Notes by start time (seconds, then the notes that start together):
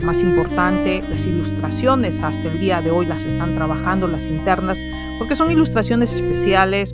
0.00 F4
0.49 D4
1.02 D#4
6.10 F4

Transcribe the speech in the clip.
más importante. Las ilustraciones hasta el día de hoy las están trabajando, las internas, porque son ilustraciones especiales,